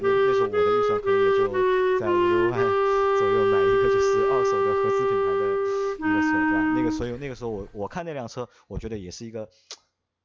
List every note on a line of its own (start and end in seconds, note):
0.00 0.49 G4
0.49 1.00 G#4
1.03 1.50 G4
1.50 2.00 F#4
2.02 2.53 F4
2.54 5.97 G4
5.98 7.00 D#4